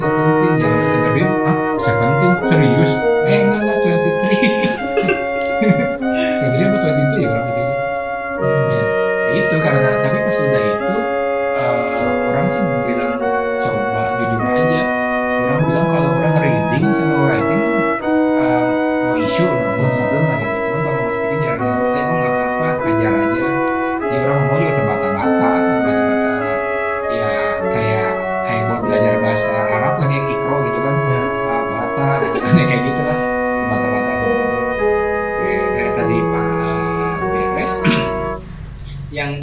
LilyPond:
<<
  \new Staff \with { instrumentName = "trumpet" } { \time 4/4 \tempo 4 = 50 dis''4. f''8 fis''4 gis''4 | f''4 fis''4 f''4 dis''4~ | dis''4 f''2 fis''4 | dis''4 gis''4 fis''8 e''8 fis''4 |
e''2 dis''4 b'4 | e''4 fis''4 e''8 dis''8 e''4 | dis''4 cis''2 dis''4~ | dis''2 cis''2 | }
  \new Staff \with { instrumentName = "horn" } { \time 4/4 ais'8 b'8 ais'4 gis'8 ais'8 c''4 | cis''4 dis''4 cis''2 | c''4 cis''2. | b'2 ais'4 b'4~ |
b'4 ais'4 b'2 | cis''4 dis''4 cis''2 | c''4 gis'4. ais'8 b'4~ | b'2. ais'4 | }
  \new Staff \with { instrumentName = "trombone" } { \time 4/4 fis'8 gis'8 fis'8 f'8 dis'4 gis'4~ | gis'2. ais'4 | gis'2. fis'4~ | fis'4 e'8 dis'8 cis'4 dis'4 |
e'8 dis'8 e'4 fis'4 e'8 fis'8 | gis'4 a'8 gis'4. a'8 fis'8 | dis'8 e'16 fis'16 e'2 fis'4~ | fis'4 gis'2 fis'8 e'8 | }
  \new Staff \with { instrumentName = "tuba" } { \time 4/4 dis4 dis'8 cis'8 c'8 ais8 gis4 | cis'4 c'4 cis'4 fis4 | gis4 cis'4 b4 ais4 | b4 e4 e'4 dis'4 |
cis'2 b4 e'4 | cis'4 c'4 cis'4 fis4 | gis4 cis4 cis'4 b4~ | b8 ais8 gis8 fis8 e4 fis4 | }
>>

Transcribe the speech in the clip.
17 yang interview ah 17 serius? Eh enggak enggak 23 23 apa 22 ya orang itu? Hmm. ya ya itu karena tapi pas udah itu eh, orang sih bilang coba jujur aja. Orang bilang kalau orang reading sama writing eh, no issue no, no Hmm. problem lah gitu. Cuman kalau mau speaking jarang yang katanya oh nggak apa-apa hajar aja. Ya orang ngomong juga terbata-bata terbata-bata ya kayak kayak buat belajar bahasa Arab lah kayak ikro gitu kan. Ya. ah, bata gitu kan ya kayak gitulah. Terbata-bata bener-bener. Eh ternyata di eh, beres yang